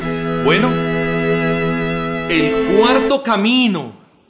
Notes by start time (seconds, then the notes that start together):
0.00 E3 B3 G#4 E5
2.33 A3 C4 A4